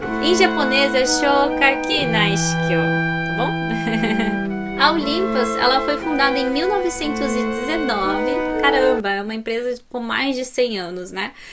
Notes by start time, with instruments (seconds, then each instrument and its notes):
0.00 double bass A3, saxophone E4, viola C5, oboe F#5
0.99 double bass B3, saxophone D#4, viola B4
1.49 oboe G5
1.99 double bass E3, saxophone E4
4.00 double bass G3
4.49 oboe F#5
5.00 double bass A3, viola C5, oboe E5
6.00 double bass B3, viola B4, oboe G5
6.52 oboe F#5
7.01 double bass A3, viola C5
7.99 double bass B3, saxophone D#4, viola B4
8.52 viola A4